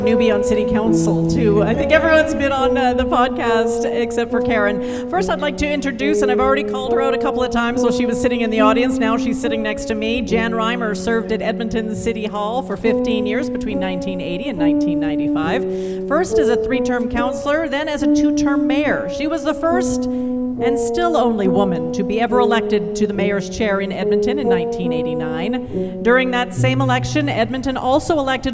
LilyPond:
\new Staff \with { instrumentName = "tuba" } { \time 4/4 \tempo 4 = 70 b4 e4 cis'4 b4 | ais4 b4 fis4 gis4 | ais4 b4 c'4 cis'4 | fis2. b4 |
cis'4 d'4 fis4 a8 b8 | cis'4 d'4 cis'4 b4 | ais4 b4 gis4 fis4 | gis8 ais8 b4 fis4 b,4 | }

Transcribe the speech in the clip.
newbie on City Council, too. I think everyone's been on uh, the podcast except for Keren. First, I'd like to introduce, and I've already called her out a couple of times while she was sitting in the audience. Now she's sitting next to me. Jan Reimer served at Edmonton City Hall for 15 years between 1980 and 1995. First as a three term councillor, then as a two term mayor. She was the first and still only woman to be ever elected to the mayor's chair in Edmonton in 1989. During that same election, Edmonton also elected